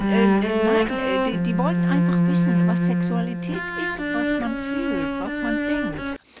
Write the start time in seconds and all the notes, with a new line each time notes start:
0.00 G3
0.42 A3
0.89 C4
1.32 F3
3.54 F4
3.98 D4
4.43 C#4
5.26 D4
5.97 C#4